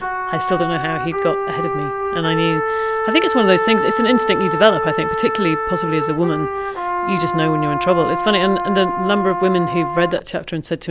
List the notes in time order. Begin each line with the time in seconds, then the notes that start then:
0.01 F#4
1.11 G4
2.22 A4
6.22 G4
6.76 F4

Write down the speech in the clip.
I still don't know how he'd got ahead of me. And I knew, I think it's one of those things, it's an instinct you develop, I think, particularly possibly as a woman you just know when you're in trouble. It's funny, and, and the number of women who've read that chapter and said to